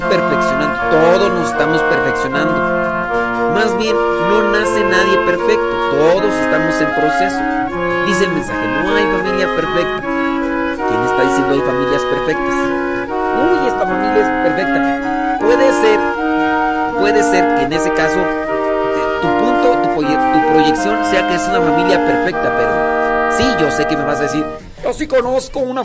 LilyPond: <<
  \new Staff \with { instrumentName = "flute" } { \time 4/4 \tempo 4 = 78 c''4 cis''4 c''2 | ais'4 d''4 c''4 cis''4 | dis''4 f''8 fis''8 gis''2~ | gis''2 fis''4 gis''4~ |
gis''4 fis''2 f''8 fis''8 | gis''4 fis''4 f''4 dis''4~ | dis''4 f''4 g''4 f''4~ | f''4 dis''2. | }
  \new Staff \with { instrumentName = "oboe" } { \time 4/4 f'2 fis'4 f'4~ | f'4 ais'4 c''4 ais'4 | gis'2 cis''4 c''8 cis''8 | dis''4 cis''8 b'8 ais'4 dis''4 |
cis''8 b'8 ais'4 gis'2 | ais'2~ ais'8 gis'8 g'4 | ais'2 g'4 c''4 | ais'8 gis'8 g'2. | }
  \new Staff \with { instrumentName = "clarinet" } { \time 4/4 a4 ais2 a4 | ais4 f'2. | dis'4 cis'8 dis'8 f'4 dis'4 | gis'8 fis'8 e'4 fis'2 |
f'4 fis'4 dis'4 cis'8 dis'8 | f'4 dis'4 d'4 dis'4 | g'4 f'4 dis'2 | d'4 ais2. | }
  \new Staff \with { instrumentName = "bassoon" } { \time 4/4 f4 ais,4 dis4 f4 | ais,4 ais4 a4 ais4 | c'4 cis'4 f8 fis8 gis8 ais8 | c'8 gis8 cis'4 dis'8 cis'8 b4 |
cis'4 dis'4 c'4 cis'4 | d'4 dis'4 ais4 dis4 | dis'4 d'4 c'8 ais8 gis4 | ais4 dis2. | }
>>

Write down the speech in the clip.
perfeccionando. Todos nos estamos perfeccionando. Más bien, no nace nadie perfecto. Todos estamos en proceso. Dice el mensaje, no hay familia perfecta. ¿Quién está diciendo hay familias perfectas? Uy, esta familia es perfecta. Puede ser, puede ser que en ese caso eh, tu punto, tu, tu proyección sea que es una familia perfecta, pero sí, yo sé que me vas a decir, yo sí conozco una